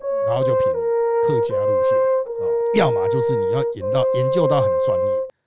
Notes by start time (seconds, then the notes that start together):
0.00 C#5
0.38 C5
0.74 A#4
1.49 C5
2.26 A#4
3.80 C5